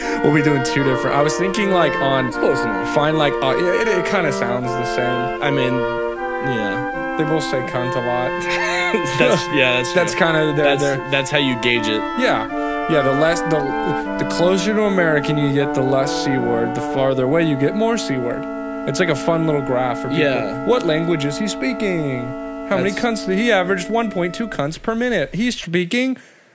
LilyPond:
<<
  \new Staff \with { instrumentName = "flute" } { \time 4/4 \tempo 4 = 78 f''4 d''4 c''4 ais'4 | d''4 e''4 f''4 d''4 | g''2 a''2~ | a''4.~ a''16 g''8 a''4.~ a''16~ |
a''16 f''4 g''4 e''4.~ e''16~ | e''16 fis''2 e''4.~ e''16~ | e''1~ | e''1 | }
  \new Staff \with { instrumentName = "oboe" } { \time 4/4 ais'2 a'4 f'4 | ais'2 c''4 ais'4 | g'4 c''2.~ | c''2.~ c''16 e''8.~ |
e''16 d''4. c''8 b'4 a'8.~ | a'1~ | a'1~ | a'1 | }
  \new Staff \with { instrumentName = "clarinet" } { \time 4/4 d'8 dis'8 f'4. dis'8 d'4 | f'4 g'4 f'2~ | f'8 d'8 e'4 f'2~ | f'2.~ f'16 e'8.~ |
e'16 a'4 d'2 cis'8.~ | cis'16 d'2 cis'4.~ cis'16~ | cis'1~ | cis'1 | }
  \new Staff \with { instrumentName = "bassoon" } { \time 4/4 ais4 d8 dis8 f4 ais,4 | ais4 a8 g8 a4 ais4 | b4 c'4 f2~ | f4~ f16 f'4. e'8 d'8 cis'16~ |
cis'16 d'8 c'8 b8 a8 g4 a8.~ | a16 d8 e8 fis8 d8 a4.~ a16~ | a1~ | a1 | }
>>